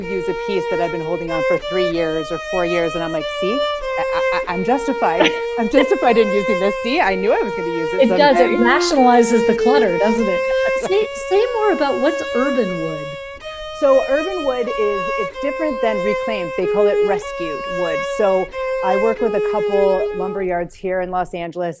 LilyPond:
\new Staff \with { instrumentName = "violin" } { \time 4/4 \tempo 4 = 94 ais'2 c''8 d''8 dis''4~ | dis''4 d''4 c''4 ais'4~ | ais'4 c''2 ais'4~ | ais'4 f'4 ais'4 a'8 ais'8 |
c''4 cis''2.~ | cis''4 dis''2 cis''4 | c''2 gis'4 cis''4~ | cis''4 c''4 gis'2 | }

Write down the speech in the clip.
use a piece that I've been holding on for three years or four years, and I'm like, see, I, am justified. I'm justified in using this. See, I knew I was going to use it. It someday. does. It rationalizes the clutter, doesn't it? say, say more about what's urban wood. So urban wood is it's different than reclaimed. They call it rescued wood. So I work with a couple lumber yards here in Los Angeles